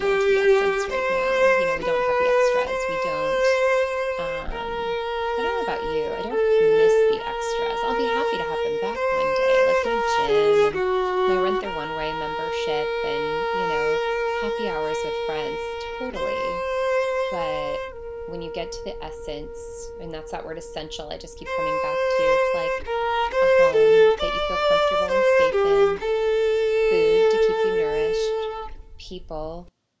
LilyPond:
\new Staff \with { instrumentName = "violin" } { \time 4/4 \tempo 4 = 67 g'4 c''4 b'4 c''4~ | c''4 ais'2 a'4 | ais'2 c''4 ais'8 gis'8 | fis'4 ais'2.~ |
ais'2 c''2 | ais'1 | c''4. ais'8 c''8 a'8 d''4 | c''8 g'8 a'2. | }